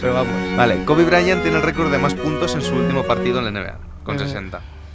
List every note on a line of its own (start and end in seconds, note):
0.00 0.87 F#3
0.00 0.85 C#4
0.00 0.86 A#4
0.00 0.87 F#5
0.85 1.72 B3
0.85 1.08 B3
0.85 1.27 F#4
0.85 1.30 D#5
1.08 1.30 A3
1.27 1.73 G#3
1.27 1.70 G#4
1.27 1.72 F5
1.72 2.17 F#3
1.72 2.15 C#4
1.72 2.16 A#4
1.72 2.16 F#5
2.15 3.02 B3
2.15 2.60 B3
2.15 2.58 F#4
2.15 2.59 D#5
2.58 3.03 F3
2.58 3.01 G#4
2.58 3.48 C#5
3.02 3.48 F#3
3.02 3.45 A#3
3.02 3.46 F#4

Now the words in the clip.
Pero vamos. Vale, Kobe Bryant tiene el récord de más puntos en su último partido en la NBA, con Ujú. 60.